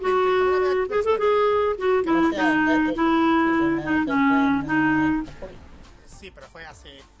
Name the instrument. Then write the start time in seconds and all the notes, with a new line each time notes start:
clarinet
0.00 F#4
0.89 G#4
1.04 A4
1.18 G#4
1.78 F#4
2.03 E4
2.35 D#4
2.94 E4
3.82 D#4
4.05 C#4
4.65 D#4